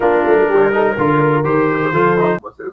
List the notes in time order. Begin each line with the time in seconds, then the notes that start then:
0.00 A#3 D4 F4 A#4
0.24 A3
0.48 G3 G4
0.72 D#4 A4
0.97 D3 F4 A#4
1.44 D#3 G4 C5
1.92 F3 F4 A4
2.18 D#4